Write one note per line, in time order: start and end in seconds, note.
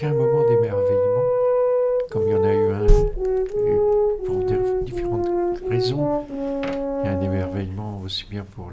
0.00 0.69 A#4
0.69 2.09 B4
2.11 2.77 A4
2.77 3.11 G#4
3.16 3.49 F#4
3.49 4.18 G#4
4.18 4.88 F#4
4.90 5.60 F4
5.61 5.95 F#4
5.95 6.26 D4
6.26 7.66 C#4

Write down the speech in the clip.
il y a un moment d'émerveillement, comme il y en a eu un, pour différentes raisons, il y a un émerveillement aussi bien pour